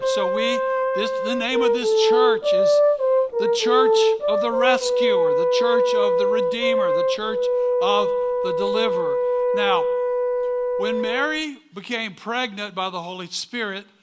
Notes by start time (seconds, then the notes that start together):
0.00 C5
1.51 A#4
1.80 A4
2.42 D5
2.98 C5
3.32 A#4
3.59 A4
4.19 D5
4.50 C5
4.79 B4
6.58 C5
7.22 B4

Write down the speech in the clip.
So we this, the name of this church is the church of the rescuer, the church of the redeemer, the church of the deliverer. Now, when Mary became pregnant by the Holy Spirit,